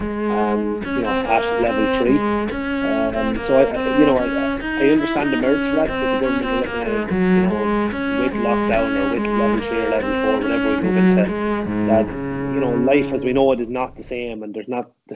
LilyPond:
\new Staff \with { instrumentName = "cello" } { \time 4/4 \tempo 4 = 144 gis2 cis'8 c'8 ais4 | c'4 gis4 cis'4. c'8 | ais4 c'4 cis'4 dis'4 | e'8 dis'8 cis'4 c'4 cis'8 c'8 |
ais8 gis8 fis4 gis4 cis'4 | gis4 cis'4 gis4 ais4 | c'4 cis'4 fis4 gis4 | gis,4 cis2. | }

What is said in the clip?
um, you know, at level three. Um, so I, I, you know, I, I understand the merits for that because the government are looking at it, you know, with lockdown or with level three or level four, whatever we move into, that you know life as we know it is not the same, and there's not the